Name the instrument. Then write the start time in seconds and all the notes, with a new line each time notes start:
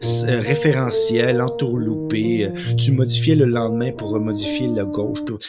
tuba
0.01 A#2
0.44 A#3
0.89 A3
1.30 A#3
1.75 D#3
2.22 F3
2.64 A#2
3.52 A#3
3.97 D#4
4.42 D4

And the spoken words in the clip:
euh, référentiel, entourloupé. Euh, tu modifiais le lendemain pour remodifier la gauche.